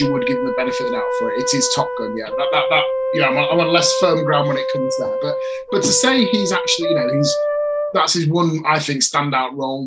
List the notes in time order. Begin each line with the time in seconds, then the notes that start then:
0.00 B4
2.28 C5
5.68 B4
6.81 D5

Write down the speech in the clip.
you would give him the benefit of the doubt for it, it is Top Gun. Yeah, that that that you know, I'm on, I'm on less firm ground when it comes there. But but to say he's actually, you know, he's that's his one, I think, standout role.